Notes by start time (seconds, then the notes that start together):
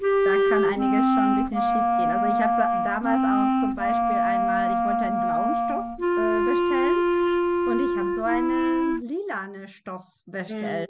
0.00 G4
0.74 C4
1.51 A#3
3.00 C4
3.75 A#3
5.98 F4
8.24 E4